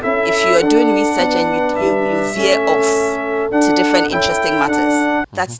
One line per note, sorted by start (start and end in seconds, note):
0.00 0.60 C#4
0.00 0.61 E4
0.00 1.17 A4
0.00 0.58 E5
0.58 1.18 D4
0.58 1.75 F#5
0.64 2.34 D4
1.18 1.76 B3
1.18 2.35 B4
1.75 2.34 G3
1.75 3.50 E5
2.34 3.51 A3
2.34 3.51 C#4
2.34 5.24 A4
3.51 4.09 D4
3.51 4.10 F#5
4.11 4.66 C#4
4.11 4.69 E4
4.11 4.68 G5
4.66 5.24 D4
4.66 5.24 F#5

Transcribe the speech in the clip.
If you are doing research and you you you veer off to different interesting matters, that's uh-huh.